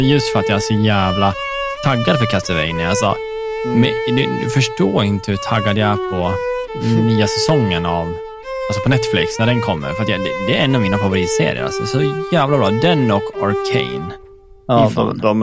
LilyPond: \new Staff \with { instrumentName = "violin" } { \time 4/4 \tempo 4 = 135 a'2 d''4 cis''4 | d''4. cis''8 b'4 a'4~ | a'1 | cis''4 fis'4 b'4 a'4~ |
a'2. c''4 | a'4 ais'4 c''2 | b'4 a'4 g'2 | a'2 g'2 | }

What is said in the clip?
just för att jag är så jävla taggad för Castlevania. Alltså, Mm. men, du, du förstår inte hur taggad jag är på nya säsongen av, alltså på Netflix, när den kommer. För jag, det, det är en av mina favoritserier. Alltså, så jävla bra. Den och Arcane. ja, de, de